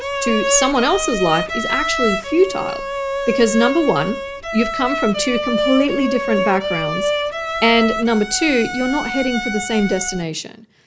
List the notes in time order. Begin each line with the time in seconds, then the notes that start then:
0.00 C#5
0.75 D#5
1.49 E5
2.23 C#5
4.42 E5
5.14 D5
5.88 C#5
6.60 D5
7.31 E5
8.05 F#5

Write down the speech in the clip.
to someone else's life is actually futile. Because number one, you've come from two completely different backgrounds and number two, you're not heading for the same destination.